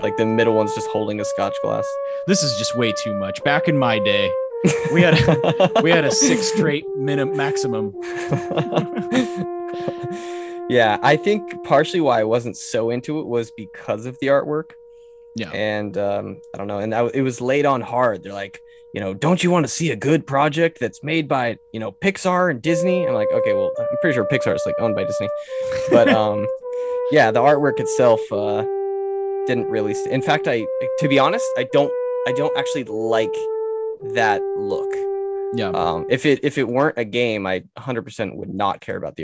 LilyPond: \new Staff \with { instrumentName = "horn" } { \time 4/4 \tempo 4 = 53 a'4 cis''4 d''4 c''4 | ais'4 a'4 g'4 f'4~ | f'2. ais'4~ | ais'1~ |
ais'1 | c''4 d''4. c''4 b'8 | a'4 g'2 c''4 | b'4 a'4 g'2 | }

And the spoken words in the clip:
Like the middle one's just holding a scotch glass. This is just way too much. Back in my day, we had a, we had a six straight minute maximum. Yeah, I think partially why I wasn't so into it was because of the artwork. Yeah. And um, I don't know. And I, it was laid on hard. They're like, you know, don't you want to see a good project that's made by, you know, Pixar and Disney? I'm like, okay, well, I'm pretty sure Pixar is like owned by Disney. But um, yeah, the artwork itself uh, didn't really. St- In fact, I, to be honest, I don't, I don't actually like that look. Yeah. Um, if it if it weren't a game, I 100% would not care about the